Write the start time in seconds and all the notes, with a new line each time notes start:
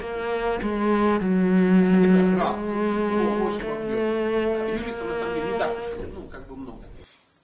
0.00 A#3
0.62 G#3
1.21 F#3
2.39 G#3
3.62 A3
4.79 A#3